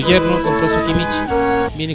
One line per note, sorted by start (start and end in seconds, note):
0.00 0.42 G#3
0.00 1.05 E4
0.00 0.43 B4
0.42 0.84 A3
0.42 0.85 A4
0.42 0.64 C#5
0.68 0.88 D#5
0.84 1.26 G#3
0.84 1.27 B4
0.84 1.25 G#5
1.05 1.26 D#4
1.25 1.69 A#3
1.25 1.68 C#4
1.25 1.69 C#5
1.25 1.68 F#5